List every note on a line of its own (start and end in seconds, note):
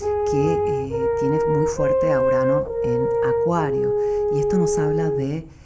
0.00 0.89 G#4
0.90 1.76 A#4
1.76 2.64 C5
2.66 3.54 A#4
3.54 5.28 G#4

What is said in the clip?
que eh, tiene muy fuerte a Urano en Acuario. Y esto nos habla de,